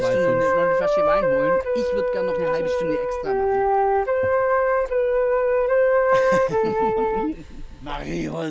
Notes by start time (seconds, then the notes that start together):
0.00 C5
0.81 D5
1.21 C5
1.64 B4
3.24 G4
4.06 C5
4.89 B4
5.68 C5
6.50 A4